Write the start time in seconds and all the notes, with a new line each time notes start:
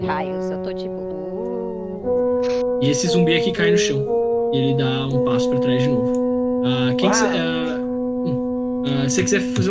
0.00 F#3
2.03 B3
3.05 A#3
3.55 G#3
4.06 A#3
5.11 B3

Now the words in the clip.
raios. Eu tô tipo, uh. E esse zumbi aqui cai no chão. E ele dá um passo para trás de novo. Uh, quem que, uh, uh, se você quiser fazer